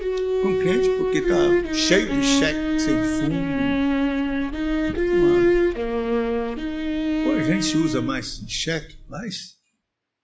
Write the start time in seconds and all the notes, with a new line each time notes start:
0.00 F#4
1.23 F4
1.64 D#4
2.08 C#4
2.48 D#4
3.30 C#4
4.52 D#4
4.96 F4
5.75 A#3
6.56 D#4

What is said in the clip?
com crente porque está cheio de cheque sem fundo. Uma... Pô, a gente usa mais cheque, mas